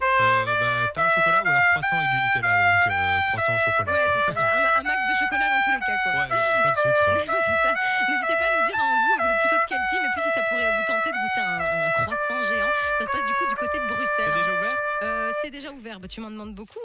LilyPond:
\new Staff \with { instrumentName = "trumpet" } { \time 4/4 \tempo 4 = 124 c''4 d''4 e''4 f''8. g''16~ | g''4 f''4 g''4 e''4 | d''4 e''4 fis''4 g''4 | fis''4 e''4 d''4 e''4 |
fis''4 e''4 a''4 e''4 | fis''4 e''2 fis''4 | e''4 d''2 cis''4 | d''1 | }